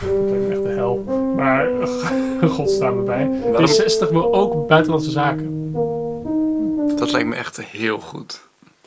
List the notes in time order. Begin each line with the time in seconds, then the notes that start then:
0.01 G3
1.07 C4
1.57 B3
2.08 C4
2.63 G3
3.14 C4
3.41 A#3
3.66 A3
4.20 A#3
4.70 D#3
5.74 A#3
6.25 D#4
6.77 D4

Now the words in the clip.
Dat lijkt me echt de hel. Maar god staan me bij. Waarom? D60 wil ook buitenlandse zaken. Dat lijkt me echt heel goed.